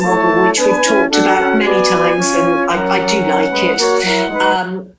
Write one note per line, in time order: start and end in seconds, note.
0.00 0.56 A3
0.00 0.56 E4
0.00 0.56 C#5
0.00 0.54 A5
0.55 0.83 B3
0.55 0.83 D4
0.55 1.07 B4
0.55 1.09 G#5
0.83 1.10 C#4
0.83 1.10 E4
1.07 1.37 D4
1.07 2.18 F#4
1.07 1.60 A4
1.07 1.61 F#5
1.38 1.65 C#4
1.61 2.16 B3
1.61 2.17 D5
1.61 2.68 G#5
2.16 2.70 C#4
2.16 2.72 F4
2.16 2.71 C#5
2.69 3.51 F#3
2.69 3.78 C#4
2.69 3.49 A#4
2.69 4.56 F#5
3.49 3.77 G#3
3.49 3.75 B4
3.77 4.03 A#3
3.77 4.05 F#4
3.77 4.03 C#5
4.03 4.27 F#3
4.03 4.29 E4
4.03 4.29 A#4
4.27 4.54 G#3
4.27 4.56 D#4
4.27 4.57 B4